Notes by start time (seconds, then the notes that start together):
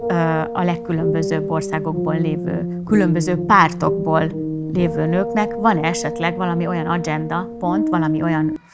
0.00 A#3
0.99 G3
1.92 F3
2.88 D#3
3.35 F3
3.82 G3
4.30 D#3
4.77 A#3
7.63 D#4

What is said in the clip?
a legkülönbözőbb országokból lévő, különböző pártokból lévő nőknek van-e esetleg valami olyan agenda pont, valami olyan